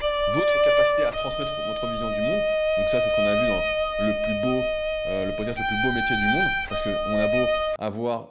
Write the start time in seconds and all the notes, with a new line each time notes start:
0.00 D5
1.12 D#5
5.55 G5
6.70 D#5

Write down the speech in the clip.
votre capacité à transmettre votre vision du monde. Donc ça, c'est ce qu'on a vu dans le plus beau euh, le podcast le plus beau métier du monde, parce qu'on a beau avoir